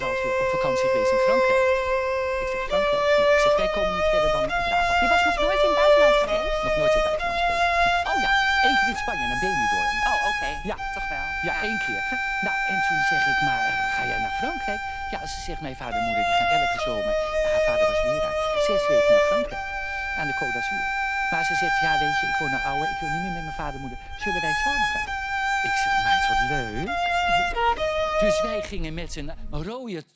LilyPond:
\new Staff \with { instrumentName = "violin" } { \time 4/4 \tempo 4 = 67 c''2. d''4 | dis''4 f''4 d''4 dis''4 | f''4 g''4 gis''2 | g''1~ |
g''4.~ g''16 f''4 dis''4~ dis''16~ | dis''8. d''4 g''2~ g''16~ | g''2. gis''4 | g''2 f''8. ais'16 dis''4 | }